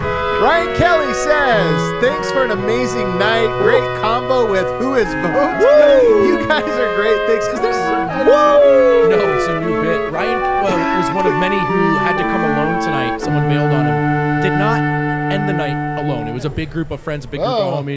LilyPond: <<
  \new Staff \with { instrumentName = "flute" } { \time 4/4 \tempo 4 = 117 e''2 dis''4 cis''4~ | cis''4 dis''2.~ | dis''4.~ dis''16 gis''8 fis''8 e''8 dis''8 cis''16~ | cis''8. dis''2 fis''4 gis''16~ |
gis''8. e''2. fis''16~ | fis''16 g''8 a''2 ais''8 a''8 g''16~ | g''4.~ g''16 fis''2~ fis''16~ | fis''1 | }
  \new Staff \with { instrumentName = "oboe" } { \time 4/4 b'4 cis''4. b'4. | ais'4 b'2.~ | b'4.~ b'16 gis'2 cis''16~ | cis''8. c''2 cis''4 dis''16~ |
dis''8. cis''4 d''4 cis''4 d''16~ | d''8. e''4 d''2~ d''16~ | d''8. cis''4 a'2~ a'16~ | a'1 | }
  \new Staff \with { instrumentName = "clarinet" } { \time 4/4 gis'4 fis'2 gis'4 | fis'1~ | fis'4.~ fis'16 dis'4 cis'8 dis'8 e'16~ | e'8. gis'2 fis'8 e'8 dis'16~ |
dis'8. gis'8 a'8 b'4 a'8 gis'8 fis'16~ | fis'8. e'4 fis'4 g'8 fis'8 e'16~ | e'16 d'8 e'4 d'2~ d'16~ | d'1 | }
  \new Staff \with { instrumentName = "double bass" } { \time 4/4 gis4 ais4 b4 e4 | fis4 b,2.~ | b,8. b4 c'4 cis'4 a16~ | a8. gis2 ais4 c'16~ |
c'8. cis'4 gis4 a4 b16~ | b8. cis'4 d'4 g4 a16~ | a4.~ a16 d2~ d16~ | d1 | }
>>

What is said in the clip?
Ryan Kelly says, "Thanks for an amazing night. Great combo with Who Is Vogt. You guys are great. Thanks. Is there some? I don't know. No, it's a new bit. Ryan well, was one of many who had to come alone tonight. Someone bailed on him. Did not end the night alone. It was a big group of friends, a big group Oh, of homies.